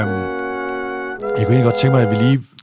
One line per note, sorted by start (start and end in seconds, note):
0.00 1.18 A#3
0.00 1.17 C#4
0.00 1.17 F#4
0.00 1.18 F#5
1.17 2.34 G#3
1.17 2.34 B3
1.17 2.34 G#4
1.17 2.34 F5